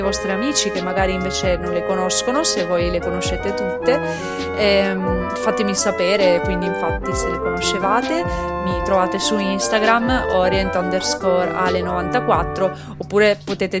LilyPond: <<
  \new Staff \with { instrumentName = "trumpet" } { \time 4/4 \tempo 4 = 150 dis''2 f''2 | dis''2.~ dis''8 fis''8~ | fis''4. gis''4 fis''4.~ | fis''8 d''2 e''4 fis''8~ |
fis''8 g''4 e''4 f''4 g''8~ | g''8 a''2.~ a''8 | g''4 a''4 g''4 fis''4 | e''4. d''2~ d''8 | }
  \new Staff \with { instrumentName = "horn" } { \time 4/4 c''2 cis''2 | c''2.~ c''8 cis''8~ | cis''8 b'2 ais'4.~ | ais'8 b'2 a'4.~ |
a'8 b'4 g'4 a'4 ais'8 | c''2. d''4~ | d''4 c''4 b'4 a'8 d''8 | b'4 a'2. | }
  \new Staff \with { instrumentName = "trombone" } { \time 4/4 gis'1~ | gis'2.~ gis'8 cis'8~ | cis'8 dis'4 e'8 dis'8 cis'4.~ | cis'8 d'8 e'8 fis'4 e'4 d'8~ |
d'4. c'4. f'4 | e'8 f'2.~ f'8~ | f'4 e'4 d'8 e'8 fis'8 d'8 | g'4. e'8 fis'2 | }
  \new Staff \with { instrumentName = "tuba" } { \time 4/4 gis2 cis'4 cis4 | gis2.~ gis8 ais8~ | ais8 b4 e4 fis4.~ | fis8 b2 cis'4 d'8~ |
d'8 g4 c'8 ais8 a8 f8 c'8~ | c'8 f4. f'8 e'8 d'8 c'8 | ais8 g8 c'8 a8 b8 cis'8 d'8 b8 | g8 e8 a4 d2 | }
>>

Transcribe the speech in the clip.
i vostri amici che magari invece non le conoscono, se voi le conoscete tutte. Eh, fatemi sapere, quindi infatti se le conoscevate, mi trovate su Instagram orient underscore ale94 oppure potete